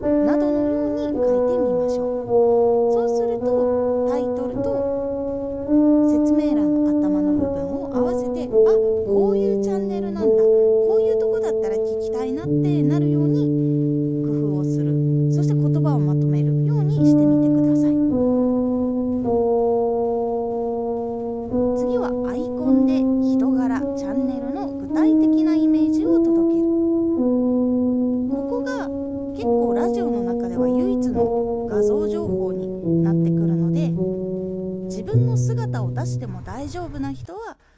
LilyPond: \new Staff \with { instrumentName = "tuba" } { \time 4/4 \tempo 4 = 53 d'4 b4 ais4 b4 | cis'4 d'4. cis'8 b8 a8 | g4 a2 d4~ | d2. d'4 |
b4 ais2 b4 | c'4 cis'4 dis'4 e'4 | b4 cis'4 ais4 b8 ais8 | gis8 fis8 e4 fis4 b,4 | }